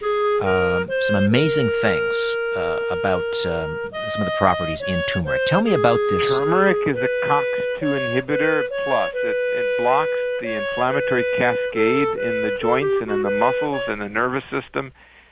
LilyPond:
\new Staff \with { instrumentName = "clarinet" } { \time 4/4 \tempo 4 = 138 gis'4 ais'4 c''4 ais'4~ | ais'1~ | ais'4 dis''2 cis''4 | c''4 gis'2. |
b'2 cis''4 b'4 | cis''4 b'2. | cis''4 b'2 a'4 | b'4 a'8 g'8 fis'8 b'4 cis''8 | }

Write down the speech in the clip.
um, some amazing things uh, about um, some of the properties in turmeric. Tell me about this. Turmeric is a COX2 inhibitor plus. It it blocks the inflammatory cascade in the joints and in the muscles and the nervous system.